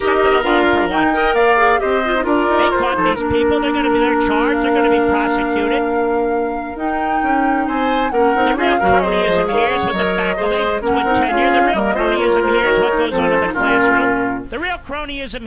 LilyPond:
<<
  \new Staff \with { instrumentName = "flute" } { \time 4/4 \tempo 4 = 133 dis''4 f''4 g''4 f''4 | dis''4 d''4 c''4 ais'4~ | ais'2 f''2~ | f''2. g''4~ |
g''4 gis''4 fis''4 f''4 | dis''4 f''8 fis''8 dis''2 | fis''4 f''4 dis''4 cis''8 c''8 | cis''4 c''4 ais'2 | }
  \new Staff \with { instrumentName = "oboe" } { \time 4/4 ais'2~ ais'8 dis''8 d''4 | c''4 ais'4. a'8 ais'4~ | ais'1~ | ais'1~ |
ais'4 c''4 ais'4 gis'8 ais'8 | c''4 cis''2 c''4 | ais'4 gis'4 ais'8 c''8 ais'4~ | ais'4 a'4 f'2 | }
  \new Staff \with { instrumentName = "clarinet" } { \time 4/4 g'4 f'4 dis'8 ais'4 gis'8 | g'8 f'16 dis'16 f'4. dis'8 d'4~ | d'1~ | d'2. dis'4~ |
dis'2 cis'8 dis'8 f'8 fis'8 | gis'2 ais'4 gis'4 | cis'8 dis'8 f'4 ais8 f'4. | fis'8 dis'8 c'8 cis'16 dis'16 cis'2 | }
  \new Staff \with { instrumentName = "bassoon" } { \time 4/4 dis'4 d'4 dis'4 ais4 | c'4 d'8 dis'8 f'8 f8 ais4~ | ais1~ | ais2. dis'4 |
cis'4 c'4 ais8 c'8 cis'8 fis8~ | fis8 f8 dis8 cis8 fis4 gis4 | ais8 c'8 cis'4 g8 a8 ais4 | dis4 f4 ais,2 | }
>>